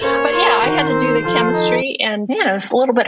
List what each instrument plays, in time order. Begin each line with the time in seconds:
0.00 tuba A#3, trombone C#4, horn C5, trumpet C#5
0.32 trombone F4, horn A#4
0.59 tuba D#3, trombone F#4, trumpet C5
0.90 trombone C4
1.22 tuba F3, trombone F4, horn A4
1.52 trombone D#4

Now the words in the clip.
But yeah, I had to do the chemistry, and yeah, it was a little bit